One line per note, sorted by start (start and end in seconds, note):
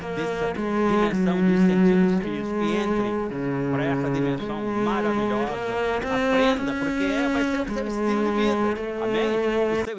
0.00 0.55 A#3
0.56 1.11 G#3
1.12 2.21 F#3
2.22 3.30 G#3
3.30 4.39 C#3
4.39 5.47 G#3
5.47 6.01 A#3
6.02 6.57 C4
6.57 7.66 C#4
7.68 8.76 G#3
8.76 9.85 A3